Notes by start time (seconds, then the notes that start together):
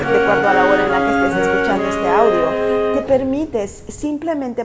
0.00 A#3 C#4 A#4 F#5
0.43 C4 D#4 G#4
0.86 C#4 F5
1.30 F#3 A#4 F#5
1.74 G#3 G#4 D#5
2.19 C4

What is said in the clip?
de acuerdo a la hora en la que estés escuchando este audio, te permites simplemente